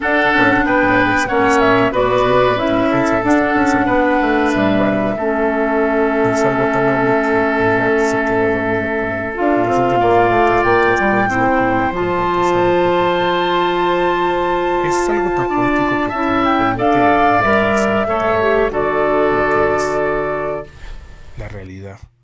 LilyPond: <<
  \new Staff \with { instrumentName = "flute" } { \time 4/4 \tempo 4 = 93 fis''4 g''4 fis''8 e''8 d''4 | e''4 fis''2 e''4~ | e''1~ | e''2~ e''8 f''4.~ |
f''8 g''2 a''4.~ | a''1~ | a''4. g''8 f''4 e''4~ | e''4 d''2. | }
  \new Staff \with { instrumentName = "oboe" } { \time 4/4 a'4 b'4 cis''4 b'4~ | b'8 a'4. b'2 | a'1~ | a'2.~ a'8 d''8~ |
d''4. c''2~ c''8~ | c''1 | d''4 e''4 d''2 | cis''4 a'2. | }
  \new Staff \with { instrumentName = "clarinet" } { \time 4/4 d'2 cis'4 fis'4 | e'4 d'2. | cis'1~ | cis'2~ cis'8 f'4.~ |
f'4. e'4 f'4.~ | f'1~ | f'4 e'4 a'4 ais'4 | a'8 g'8 fis'2. | }
  \new Staff \with { instrumentName = "bassoon" } { \time 4/4 d'8 cis'8 b4 ais4 b4 | cis'4 d'8 cis'8 b8 a8 g4 | a1~ | a2~ a8 d'8 c'8 ais8 |
a8 ais8 g8 c'4 f4.~ | f2. f'4 | d'4 cis'4 d'4 g4 | a4 d2. | }
>>